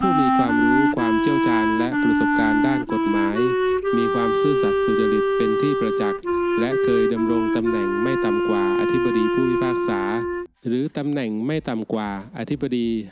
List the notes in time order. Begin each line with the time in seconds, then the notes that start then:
0.00 C4
0.46 D4
0.95 E4
1.89 D4
2.87 E4
3.32 F#4
3.81 G4
6.23 F4
6.68 G4
7.13 E4
7.62 F4